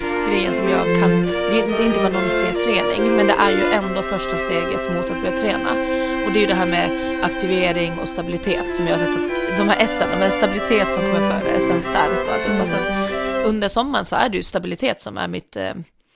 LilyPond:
<<
  \new Staff \with { instrumentName = "violin" } { \time 4/4 \tempo 4 = 142 ais'4 c''2 d''4 | dis''4 f''4 d''4 c''4 | f''4 e''2. | g''1~ |
g''1 | a''2 g''4 f''4~ | f''4 e''4 d''4 c''4 | e''4 fis''4 g''4 e''4 | }
  \new Staff \with { instrumentName = "violin" } { \time 4/4 f'4. g'8 a'4 ais'4~ | ais'4 c''4 ais'4 g'4 | a'8 b'8 c''2.~ | c''1~ |
c''1~ | c''4 d''4 b'4 d''4~ | d''4. c''4 b'8 g'4 | c''2 d''4. c''8 | }
  \new Staff \with { instrumentName = "viola" } { \time 4/4 d'4 c'4 f'2 | g'4 f'2 e'4 | f'4 g'2. | e'1~ |
e'1 | f'2~ f'8 e'8 d'4~ | d'4 g'2 e'4 | g'4 a'4 g'2 | }
  \new Staff \with { instrumentName = "cello" } { \time 4/4 ais4 a4 f4 ais4 | a8 g8 a4 ais2 | d'4 c'2.~ | c'1~ |
c'1 | f'8 e'8 d'4 e'4 b4~ | b4 c'4 g4 c4 | c'8 b8 a4 b8 g8 c'4 | }
>>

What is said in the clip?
grejen som jag kan, det, är inte vad någon ser träning, men det är ju ändå första steget mot att börja träna. Och det är ju det här med aktivering och stabilitet som jag har sagt att de här S, de här stabilitet som kommer före, SN stark och alltihopa. Mm. Så att under sommaren så är det ju stabilitet som är mitt eh,